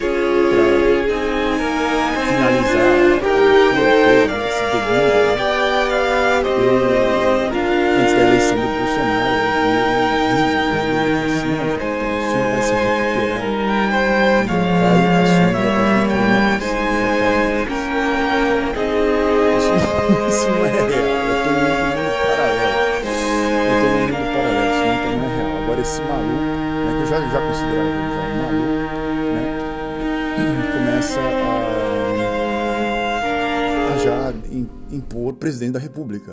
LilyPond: <<
  \new Staff \with { instrumentName = "violin" } { \time 4/4 \tempo 4 = 56 cis''4 gis''2 g''4 | f''4 g''8 f''8 dis''4 f''4 | g''2. gis''4~ | gis''8. g''8. f''4 e''8 g''8 gis''8~ |
gis''8 g''4 dis''2 f''8~ | f''8 g''4 gis''4 f''4 g''8~ | g''1~ | g''2 f''2 | }
  \new Staff \with { instrumentName = "violin" } { \time 4/4 gis'4. ais'8 c''4 ais'8 c''8 | d''2 c''4 ais'4~ | ais'2. c''4~ | c''8 ais'8 c''8 cis''2 c''8~ |
c''8 ais'4 gis'4 c''4 cis''8~ | cis''4. c''4 ais'4.~ | ais'1~ | ais'4 c''2 ais'8 gis'8 | }
  \new Staff \with { instrumentName = "viola" } { \time 4/4 f'4 dis'4. f'8 g'8 a'8 | ais'8 gis'8 g'2 f'4 | dis'1~ | dis'4. gis4 ais4 dis'8~ |
dis'8 cis'4 dis'4 gis'4.~ | gis'8 ais'4 dis'4 d'4 dis'8~ | dis'1~ | dis'2. d'4 | }
  \new Staff \with { instrumentName = "cello" } { \time 4/4 cis'4 c'8 ais8 c'8 d'8 dis'4 | ais4 b4 c'4 d'4 | dis'2 dis4 gis4~ | gis8 g4 f4 g4 gis8~ |
gis8 ais4 c'4 gis4 cis'8~ | cis'8 ais4 gis4 ais4 dis8~ | dis1 | dis'8 d'8 c'8 ais8 gis4 ais4 | }
>>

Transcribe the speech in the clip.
para finalizar a, a, loucura toda, né, esse delírio, né, eu antes da eleição do Bolsonaro eu vi um vídeo dele e ele falou assim: não, capitão, o senhor vai se recuperar e vai assumir a presidência. Eu falei: não, isso já está demais. Eu falei: tá isso não, isso não é real. Eu estou em um mundo paralelo. Eu estou num mundo paralelo. Isso não, tem, não é real. Agora, esse maluco, né, que eu já, já considerava ele já um maluco, né, começa a, a já impor presidente da República.